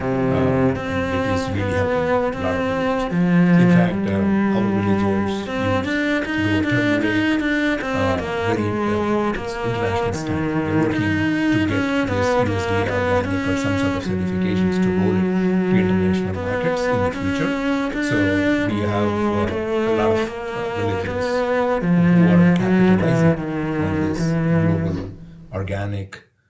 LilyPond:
\new Staff \with { instrumentName = "cello" } { \time 4/4 \tempo 4 = 77 c4 c'4 b4 c'4 | f4 g2 c'8 d'8 | dis'8 d'8 dis'8 d'8 c'8 ais8 gis4 | ais4 dis4 dis'4 cis'8 b8 |
ais8 b8 cis'4 fis2~ | fis4 b4 cis'4 d'4 | gis4 a4 ais4 b4 | f4 fis8 e8 dis4 e4 | }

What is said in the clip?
Um, and it is really helping a lot of villagers. In fact, um, our villagers use grow turmeric, uh, very uh, it's international standard. We are working to get this USDA organic or some sort of certifications to roll it to international markets in the future. So we have uh, a lot of uh, villages who, who are capitalizing on this global organic